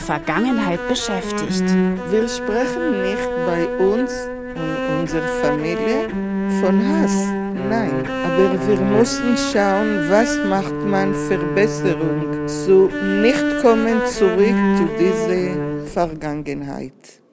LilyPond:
\new Staff \with { instrumentName = "cello" } { \time 4/4 \tempo 4 = 121 e'8 dis'8 cis'8 b8 ais8 gis8 fis4 | b1~ | b4~ b16 c'4 b4 a8.~ | a16 g2. c8.~ |
c16 c'4 c4 cis'4 d'8.~ | d'4~ d'16 d2~ d8.~ | d2 d'4. cis'8 | b8 a8 g4 a4 d4 | }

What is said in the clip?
Vergangenheit beschäftigt. Wir sprechen nicht bei uns und unserer Familie von Hass. Nein, aber wir mussten schauen, was macht man Verbesserung, so nicht kommen zurück zu dieser Vergangenheit.